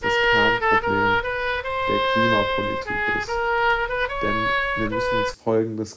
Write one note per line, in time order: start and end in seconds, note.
0.02 0.60 A#4
0.60 0.81 A4
0.82 1.23 A#4
1.23 1.63 B4
1.63 2.85 C5
2.85 3.26 G#4
3.27 3.88 A#4
3.88 4.08 B4
4.08 4.90 C#5
4.90 5.31 B4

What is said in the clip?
das Kernproblem der Klimapolitik ist. Denn wir müssen uns Folgendes